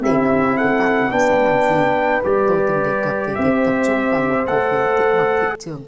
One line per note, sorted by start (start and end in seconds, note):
0.00 1.10 C4
0.00 1.10 E4
0.00 0.57 G4
0.00 0.57 E5
0.57 1.08 A4
0.57 1.11 F#5
1.08 2.21 B3
1.08 2.21 D4
1.08 3.31 B4
1.08 2.22 G5
2.24 3.35 G3
2.24 4.46 G4
2.24 3.34 D5
3.34 4.46 C4
3.34 5.55 C5
3.34 4.46 E5
4.46 5.55 A3
4.46 5.55 A4
4.46 5.55 F#5